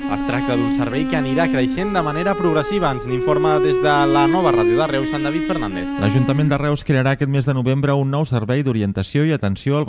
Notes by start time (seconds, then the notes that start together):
0.00 C#4
0.89 C4
1.78 G#4
3.08 F#4
3.95 E4
4.39 F4
4.84 D#4
5.70 C#4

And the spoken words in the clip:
Es tracta d'un servei que anirà creixent de manera progressiva. Ens n'informa des de la nova ràdio de Reus, Sant David Fernández. L'Ajuntament de Reus crearà aquest mes de novembre un nou servei d'orientació i atenció al